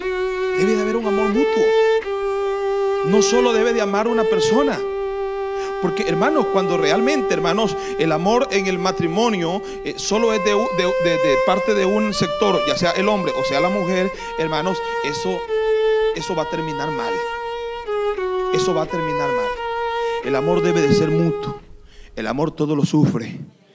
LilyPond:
\new Staff \with { instrumentName = "violin" } { \time 4/4 \tempo 4 = 89 fis'4. g'8 a'4 g'4~ | g'2 a'4 g'4~ | g'1~ | g'2. c''4~ |
c''2 d''4 c''4~ | c''4 ais'2 a'4 | ais'2~ ais'8 gis'8 fis'4 | b'4 ais'4 gis'2 | }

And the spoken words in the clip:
Debe de haber un amor mutuo no solo debe de amar a una persona. Porque hermanos, cuando realmente, hermanos, el amor en el matrimonio eh, solo es de, parte de un sector, ya sea el hombre o sea la mujer, hermanos, eso, eso va a terminar mal. Eso va a terminar mal. El amor debe de ser mutuo. El amor todo lo sufre.